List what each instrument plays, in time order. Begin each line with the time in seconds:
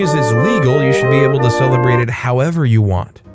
0.00 tuba F#3, trombone D4, horn A4, trumpet D5
0.35 trombone C4
0.66 tuba G3, trombone A#3, horn G4, trumpet D#5
1.02 tuba A3, trombone C4
1.35 tuba A#3, trombone D4, horn F4, trumpet D5
1.71 trumpet C5